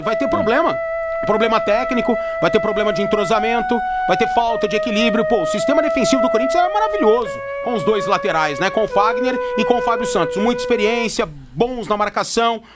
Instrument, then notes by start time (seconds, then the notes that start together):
flute
0.00 E5
3.31 F#5
4.45 D#5
5.56 E5
6.63 D#5
7.23 C#5
8.89 B4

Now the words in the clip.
E vai ter problema. Problema técnico, vai ter problema de entrosamento, vai ter falta de equilíbrio. Pô, o sistema defensivo do Corinthians é maravilhoso, com os dois laterais, né? Com o Fagner e com o Fábio Santos. Muita experiência, bons na marcação.